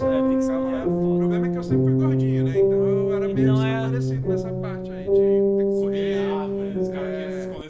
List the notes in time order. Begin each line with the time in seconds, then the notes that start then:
0.00 C4
0.84 F3
1.69 C3
2.53 G3
3.35 C3
4.25 F#3
5.06 G3
6.74 F#3